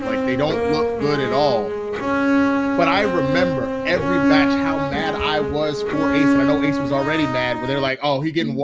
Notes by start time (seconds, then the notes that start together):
0.00 C4
0.52 A#3
0.99 G#3
1.99 C#4
2.98 C4
3.98 C#4
4.92 G#3
5.92 C#4
6.90 D#4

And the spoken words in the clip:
Like they don't look good at all. But I remember every match how mad I was for Ace. And I know Ace was already mad where they're like, oh, he getting mm-hmm.